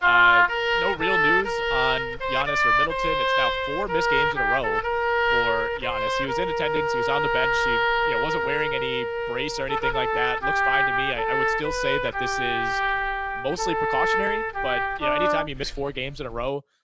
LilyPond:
\new Staff \with { instrumentName = "oboe" } { \time 4/4 \tempo 4 = 124 f'4 ais'4 a'4 ais'4~ | ais'8 c''8 d''4 c''2 | ais'4 g'8 a'8 ais'2 | c''4 ais'2.~ |
ais'1 | a'16 ais'16 a'4 g'4. a'4 | b'4 g'2. | a'2 g'4 d'4 | }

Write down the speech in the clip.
Uh, no real news on Giannis or Middleton. It's now four missed games in a row for Giannis. He was in attendance. He was on the bench. He you know wasn't wearing any brace or anything like that. Looks fine to me. I, I would still say that this is mostly precautionary, but you know anytime you miss four games in a row